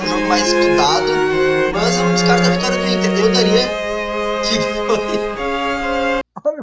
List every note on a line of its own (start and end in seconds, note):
0.00 0.85 G#3
0.00 0.44 D#4
0.00 0.86 C5
0.00 0.86 G#5
0.44 0.85 F4
0.85 1.71 D#3
0.85 1.71 F#4
0.85 1.29 A#4
0.85 1.72 F#5
1.31 1.73 C5
1.73 2.60 F3
1.73 2.57 G#4
1.73 3.44 C#5
1.73 2.57 F5
2.57 3.63 F#3
2.57 3.64 A#4
2.57 5.36 D#5
3.45 5.36 C5
3.63 5.34 G#3
3.63 6.21 G#4
5.36 6.21 C#4
5.36 5.78 C#5
5.36 6.21 F5
5.81 6.21 C5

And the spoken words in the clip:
um jogo mais estudado, mas eu não descarto a vitória do Inter. Eu daria. O que, que foi? Olha